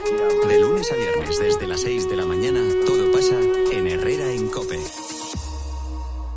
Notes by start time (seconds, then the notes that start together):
0.00 G#4
0.81 A#4
1.24 G#4
1.61 F#4